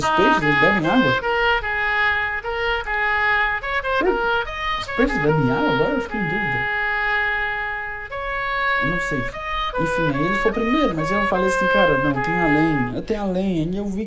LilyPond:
\new Staff \with { instrumentName = "oboe" } { \time 4/4 \tempo 4 = 148 dis'4 gis'4 c''4 ais'4 | gis'2 ais'4 gis'4~ | gis'4 cis''8 c''8 ais'4 dis''4 | cis''8 gis'8 ais'2 gis'4~ |
gis'1 | cis''2. dis''4 | b'4 cis''4 dis''4 cis''4 | c''2 gis'2 | }